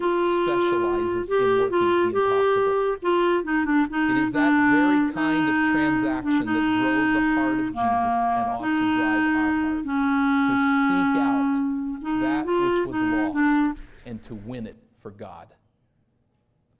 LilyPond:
\new Staff \with { instrumentName = "clarinet" } { \time 4/4 \tempo 4 = 140 f'2. g'4 | f'4 g'2 f'4 | dis'8 d'8 dis'4 d'2 | dis'2~ dis'8 d'8 dis'4~ |
dis'2 ais2 | dis'2. cis'4~ | cis'1 | dis'4 f'4 dis'4 d'4 | }